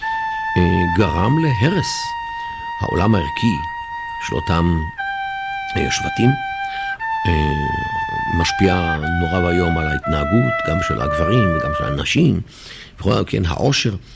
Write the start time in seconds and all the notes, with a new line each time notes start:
0.00 A5
0.98 A#5
4.97 G5
6.98 A5
8.47 G5
9.01 F#5
10.03 E5
10.99 D5